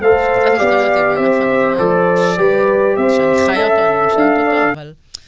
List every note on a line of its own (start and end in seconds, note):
0.00 0.59 A3
0.00 0.57 A4
0.00 0.58 C5
0.00 1.15 F5
0.57 1.18 B3
0.57 1.76 G4
0.57 1.15 D5
1.15 1.77 C4
1.15 2.34 C5
1.15 1.75 E5
1.78 2.38 F3
1.78 2.37 A4
1.78 2.96 D5
2.37 2.97 G3
2.37 3.54 G4
2.37 2.97 B4
2.96 3.52 C4
2.96 3.54 C5
2.96 4.15 E5
3.52 4.12 C#4
3.52 4.73 A4
3.52 4.43 E5
4.15 4.74 D4
4.15 4.75 F5
4.44 4.74 D5